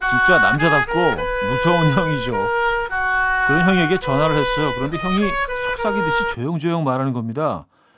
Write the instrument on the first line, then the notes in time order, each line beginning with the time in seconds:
oboe
0.00 F#4
0.57 G#4
0.87 A#4
1.17 B4
2.32 A#4
2.89 F#4
4.01 B4
4.92 D#5
5.21 C#5
5.48 B4
5.78 A#4